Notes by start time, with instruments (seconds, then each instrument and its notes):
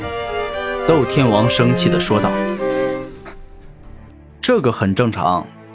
0.00 cello A#3, viola A#4, violin D5 F5
0.25 viola G#4
0.52 cello B3, viola G4, violin G5
0.78 violin F5
1.00 cello C4, violin C5 D#5
1.30 violin D5
1.56 cello F3, viola G#4, violin D#5
1.81 viola F4
2.05 cello G3, viola D4, violin B4 D5
2.32 viola D#4
2.44 viola F4
2.57 cello C3, viola D#4, violin G4 C5